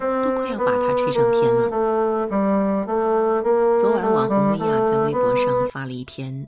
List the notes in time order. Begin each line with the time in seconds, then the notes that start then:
0.00 C4
0.57 B3
1.14 A#3
1.70 A3
2.30 G3
2.86 A3
3.43 A#3
4.01 A3
4.28 G3
4.58 A3
5.11 B3